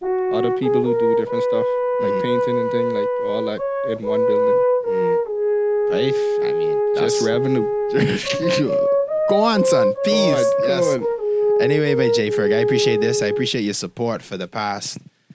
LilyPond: \new Staff \with { instrumentName = "horn" } { \time 4/4 \tempo 4 = 142 fis'4. gis'8 ais'4 b'4~ | b'1~ | b'8 cis''4 b'2 ais'8~ | ais'8 gis'2.~ gis'8~ |
gis'2.~ gis'8 cis''8 | c''8 cis''4 dis''4 c''4 cis''8~ | cis''4. c''8 ais'8 gis'4. | ais'4 gis'2. | }